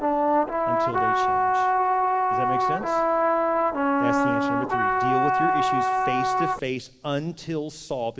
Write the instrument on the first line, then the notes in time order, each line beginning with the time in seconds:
trombone
0.00 D4
0.48 E4
0.94 F#4
2.82 E4
3.73 C#4
4.70 F#4